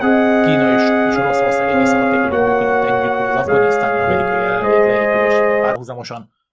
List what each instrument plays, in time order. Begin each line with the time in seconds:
0.00 tuba C4, trombone G#4, horn D#5, trumpet F#5
1.14 tuba C#4, horn C#5, trumpet F5
1.71 tuba C4
2.30 tuba A#3, trombone F#4, trumpet F#5
3.46 tuba G#3, trombone G#4, trumpet F5
4.07 tuba F#3
4.60 tuba G#3, horn C5, trumpet D#5